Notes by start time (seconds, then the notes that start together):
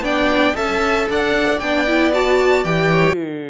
0.00 B3 D4 D5 G5
0.55 C#4 A4 E5 A5
1.09 D4 D5 F#5
1.59 B3 D4 G5
1.87 E4
2.13 F#4 A5
2.64 E3 G4 G5
2.91 C#5